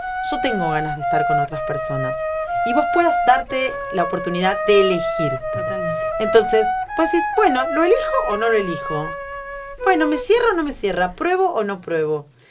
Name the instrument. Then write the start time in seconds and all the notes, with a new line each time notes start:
flute
0.00 F#5
0.98 F5
1.49 D#5
2.46 F5
3.47 C#5
4.41 D#5
4.89 E5
5.40 D#5
6.11 E5
6.35 F#5
6.88 G#5
7.33 F#5
7.57 E5
7.82 D#5
8.31 C#5
9.78 B4